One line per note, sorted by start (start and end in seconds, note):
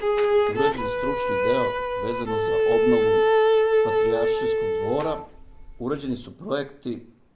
0.00 0.55 G#4
0.55 0.74 A4
0.77 2.25 B4
2.25 5.25 A4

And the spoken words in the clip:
urađen stručni deo vezano za obnovu Patrijaršijskog dvora. Urađeni su projekti,